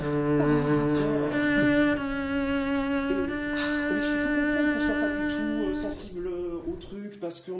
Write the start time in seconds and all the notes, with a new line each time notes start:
0.00 D3
1.31 D4
1.97 C#4
3.29 D4